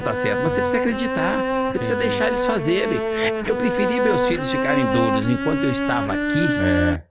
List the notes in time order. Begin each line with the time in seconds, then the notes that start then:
0.00 B3
0.91 C4
1.75 B3
2.57 A3
3.47 B3
4.37 C4
5.22 C#4
6.09 D4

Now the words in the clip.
tá certo, mas você precisa acreditar. Você precisa Entendi. deixar eles fazerem. Eu preferi meus filhos ficarem duros enquanto eu estava aqui É.